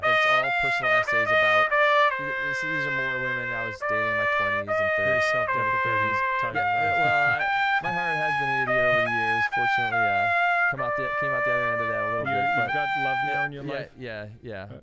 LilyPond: \new Staff \with { instrumentName = "trumpet" } { \time 4/4 \tempo 4 = 142 dis''4 f''4 dis''8 d''8 dis''4 | d''4 c''2.~ | c''4 d''2 dis''4~ | dis''4 c''2~ c''8 f''8~ |
f''4. g''4 gis''4.~ | gis''8 dis''4 gis''4 g''4 f''8~ | f''4. d''2~ d''8~ | d''4 f''4 g''2 | }